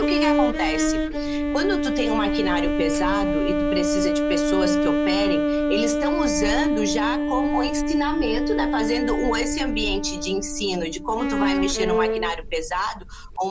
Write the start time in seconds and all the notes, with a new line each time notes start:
0.00 D4
0.53 D#4
1.12 D4
11.17 C#4
11.74 A3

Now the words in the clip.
o que, que acontece? Quando tu tem um maquinário pesado e tu precisa de pessoas que operem, eles estão usando já como ensinamento, né? Fazendo esse ambiente de ensino de como tu vai mexer no maquinário pesado ou